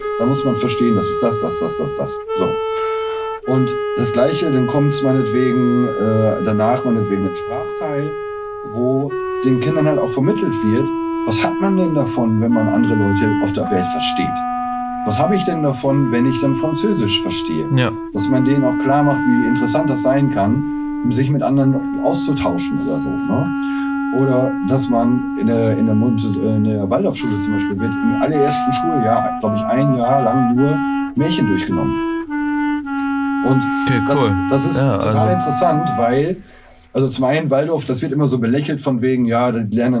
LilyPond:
\new Staff \with { instrumentName = "clarinet" } { \time 4/4 \tempo 4 = 53 gis'2 a'4 gis'4~ | gis'1 | fis'4 e'2 d'4 | b2 e'2 |
d'2. cis'4~ | cis'1 | d'8 cis'8 b4 a8 b8 cis'8 dis'8 | e'8 d'8 cis'2 b4 | }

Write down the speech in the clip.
dann muss man verstehen, das ist das, das, das, das, das. So. Und das Gleiche, dann kommt es meinetwegen äh, danach, meinetwegen ein Sprachteil, wo den Kindern halt auch vermittelt wird, was hat man denn davon, wenn man andere Leute auf der Welt versteht? Was habe ich denn davon, wenn ich dann Französisch verstehe? Ja. Dass man denen auch klar macht, wie interessant das sein kann, sich mit anderen auszutauschen oder so. Ne? Oder dass man in der, in der, in der Waldorfschule zum Beispiel wird im allerersten Schuljahr, glaube ich, ein Jahr lang nur Märchen durchgenommen. Und okay, cool. das, das ist ja, total also interessant, weil, also zum einen Waldorf, das wird immer so belächelt von wegen, ja, die lernen ja